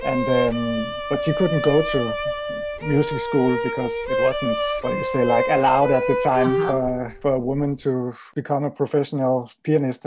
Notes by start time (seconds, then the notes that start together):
0.00 C5
0.51 D5
2.80 A#4
4.06 C5
4.30 D5
4.82 C5
5.81 B4
6.33 G4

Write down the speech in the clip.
And um, but she couldn't go to music school because it wasn't what do you say like allowed at the time uh-huh. for for a woman to become a professional pianist.